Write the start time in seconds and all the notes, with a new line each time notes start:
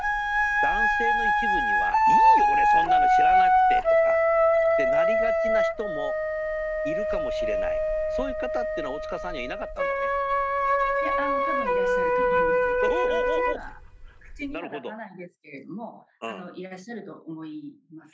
0.00 G#5
1.91 A5
2.38 G#5
2.86 F#5
3.83 E5
5.72 D#5
9.77 C#5
11.65 B4